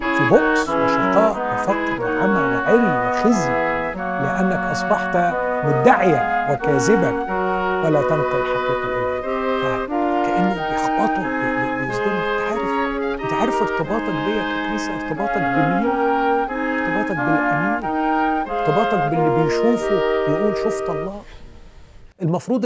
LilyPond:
<<
  \new Staff \with { instrumentName = "flute" } { \time 4/4 \tempo 4 = 91 cis''4 gis'8 ais'8 b'4 cis''4 | dis''4 e''4 cis''2 | dis''4 f''4 fis''2 | dis''2. f''4 |
g''4 gis''2 ais''8 gis'8 | ais''4 gis''2 f''4 | g''4 gis''2 g''4 | f''4. dis''2~ dis''8 | }
  \new Staff \with { instrumentName = "oboe" } { \time 4/4 gis'8 fis'8 e'4 dis'8 gis'8 fis'4~ | fis'4 gis'4 fis'2~ | fis'4 gis'4 fis'4 ais'4 | b'2 c''4 ais'4~ |
ais'4 gis'4 c''4 cis''8. f''16 | dis''8 ais'8 c''2 gis'4 | ais'4 gis'4 f'4 ais'4 | c''4 ais'2. | }
  \new Staff \with { instrumentName = "clarinet" } { \time 4/4 e'8 dis'8 cis'4 b8 e'8 dis'8 cis'8 | b2 ais2 | b2 cis'4 fis'4~ | fis'2 g'4 f'4 |
dis'2 gis'2 | g'4 dis'2 cis'4~ | cis'4 dis'4 ais4 dis'4 | gis'4 f'4 g'2 | }
  \new Staff \with { instrumentName = "bassoon" } { \time 4/4 cis8 dis8 e8 fis8 gis4 ais4 | b4 e4 fis2 | b8 ais8 gis4 ais4 fis4 | b2 c'4 d'4 |
dis'4 c'4 gis4 cis'4 | dis'4 gis2 cis'8 c'8 | ais4 c'4 d'4 dis'4 | gis4 ais4 dis2 | }
>>